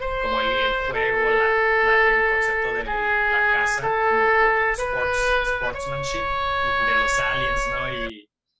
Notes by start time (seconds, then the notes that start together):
0.00 C5
0.94 A4
2.86 G#4
3.82 A4
4.77 B4
5.74 C#5